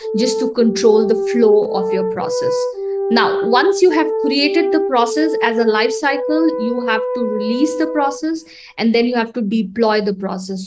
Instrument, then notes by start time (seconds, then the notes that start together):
horn
0.00 A4
0.57 G4
1.64 A4
2.18 B4
2.73 G4
3.86 A4
4.38 G4
4.94 A4
6.05 B4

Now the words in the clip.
just to control the flow of your process. Now, once you have created the process as a life cycle, you have to release the process and then you have to deploy the process.